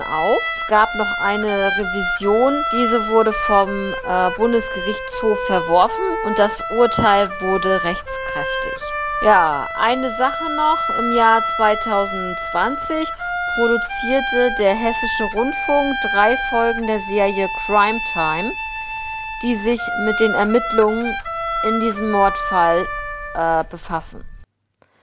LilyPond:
\new Staff \with { instrumentName = "oboe" } { \time 4/4 \tempo 4 = 82 e''4 f''4 g''8 f''8 e''4~ | e''8 d''8 c''8 b'8 c''4 b'4 | a'4 e''4 d''4 c''4 | d''4 e''2.~ |
e''2 f''4 g''4 | a''4 g''2 a''4~ | a''2. f''4 | e''8 f''16 g''16 e''4 d''2 | }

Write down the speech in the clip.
auch. Es gab noch eine Revision. Diese wurde vom äh, Bundesgerichtshof verworfen und das Urteil wurde rechtskräftig. Ja, eine Sache noch. Im Jahr 2020 produzierte der Hessische Rundfunk drei Folgen der Serie Crime Time, die sich mit den Ermittlungen in diesem Mordfall äh, befassen.